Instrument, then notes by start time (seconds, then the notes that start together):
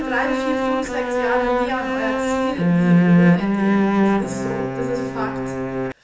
cello
0.00 C4
0.87 B3
1.70 C4
2.58 F3
3.39 G3
4.22 C3